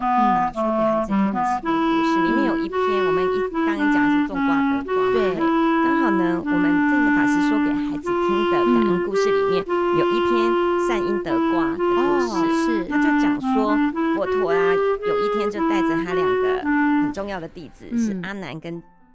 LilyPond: \new Staff \with { instrumentName = "clarinet" } { \time 4/4 \tempo 4 = 112 b4 a4 g8 b8 e'4~ | e'4 fis'4. e'8 d'4 | cis'4 fis'4 e'2 | d'2. f'4~ |
f'4 g'4 f'2~ | f'4 e'4 f'4 e'4 | d'4 c'8 d'8 e'8 fis'8 g'4 | gis'4 e'4 fis'4 d'4 | }